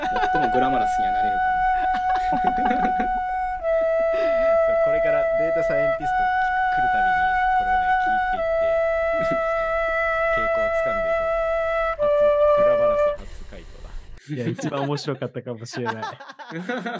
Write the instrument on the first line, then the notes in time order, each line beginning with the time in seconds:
flute
0.00 F#5
3.59 E5
5.98 F#5
8.36 E5
11.97 D5